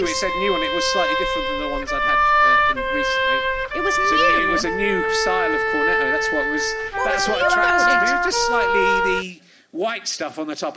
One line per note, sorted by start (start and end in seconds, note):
0.01 1.85 C5
1.86 2.75 D5
2.75 3.68 C5
3.70 4.62 D5
4.64 6.91 A4
6.91 7.38 G4
7.38 8.30 F4
8.32 9.22 A#4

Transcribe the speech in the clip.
choice. It said new, and it was slightly different than the ones I'd had uh, in recently. It was It a new. new, it was a new style of cornetto. That's what was. What that's was what new attracted about it? me. It was just slightly the white stuff on the top.